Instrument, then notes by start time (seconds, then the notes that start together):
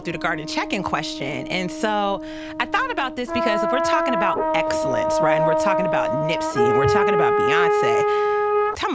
trombone
0.00 D#4
3.27 E4
4.37 D#4
6.55 G#4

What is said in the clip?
through the garden check in question. And so I thought about this because if we're talking about excellence, right, and we're talking about Nipsey and we're talking about Beyonce, talking